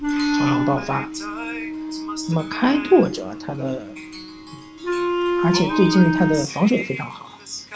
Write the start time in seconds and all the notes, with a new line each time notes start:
0.00 D4
0.79 D#4
4.84 F4
5.65 D#4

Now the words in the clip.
场场爆发。那么开拓者他的，而且最近他的防守也非常好。